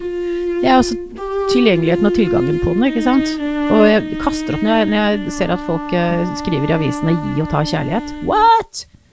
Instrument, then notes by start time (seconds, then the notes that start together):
viola
0.00 F4
1.17 G4
1.71 F4
2.84 D#4
3.38 D4
3.96 D#4
5.10 D4